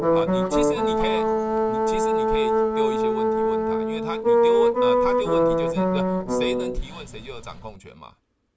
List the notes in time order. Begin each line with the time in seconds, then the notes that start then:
0.00 E3
0.26 F#3
0.49 D3
0.75 A3
4.23 A#3
4.72 B3
5.24 E3
5.74 F#3
6.24 B2